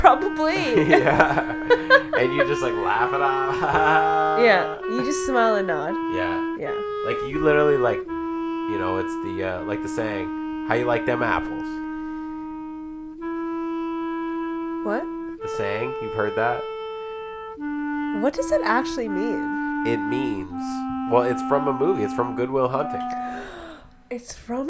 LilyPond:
\new Staff \with { instrumentName = "clarinet" } { \time 4/4 \tempo 4 = 82 dis'2. f'4 | fis'4 gis'4. fis'4. | e'4 gis'4 fis'4 e'4~ | e'4 dis'2.~ |
dis'2 e'2~ | e'4 a'2. | d'4 e'4 d'2 | c'2. b4 | }